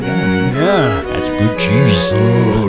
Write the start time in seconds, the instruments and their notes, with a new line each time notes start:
0.00 cello F#3, viola C#4, violin A#4 F#5
0.53 cello G#3, viola B3, violin G#4 E5
0.77 cello A#3, viola C#4
1.02 cello B3, violin F#4 D#5
1.08 viola D#4
1.31 violin B4
1.55 cello F3, viola G#4, violin C#5
2.06 cello F#3, viola F#4, violin A#4
2.34 viola E4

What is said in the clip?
go, man. Yeah. That's good cheese. Oh,